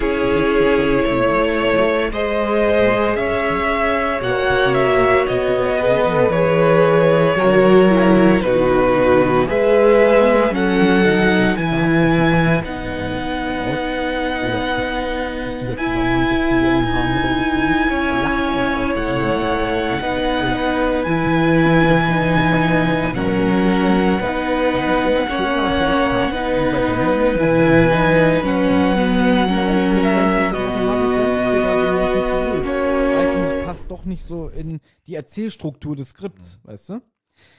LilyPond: <<
  \new Staff \with { instrumentName = "violin" } { \time 4/4 \tempo 4 = 57 cis''2 dis''4 e''4 | fis''8 e''8 dis''4 cis''2 | b'4 e''4 fis''4 gis''4 | fis''2. gis''4~ |
gis''2 fis''2 | gis''2 fis''2~ | fis''2 gis''4 fis''4~ | fis''8 e''8 dis''2 cis''4 | }
  \new Staff \with { instrumentName = "violin" } { \time 4/4 gis'4 cis''4 c''4 cis''4~ | cis''4. b'4. ais'4 | fis'4 b'4 a'4 b'4~ | b'1~ |
b'4 cis''2 b'4~ | b'2 ais'4 b'4 | cis''4 b'2. | ais'4 fis'2. | }
  \new Staff \with { instrumentName = "viola" } { \time 4/4 e'2 gis'2 | fis'4. gis'16 a'16 gis'4 fis'8 e'8 | dis'4 gis'4 cis'8 dis'8 e'4 | dis'2. e'4~ |
e'2. dis'4 | e'4 dis'4 cis'4 dis'4 | cis'4 dis'4 e'8 dis'8 cis'8 b8 | cis'4 b2 cis'4 | }
  \new Staff \with { instrumentName = "cello" } { \time 4/4 cis'4 a4 gis4 cis'4 | ais4 b4 e4 fis4 | b,4 gis4 fis4 e4 | b2. e'4 |
dis'4 cis'4 a4 b4 | e2 fis4 b4 | ais4 b4 e4 fis4~ | fis4 b,4 b4 ais4 | }
>>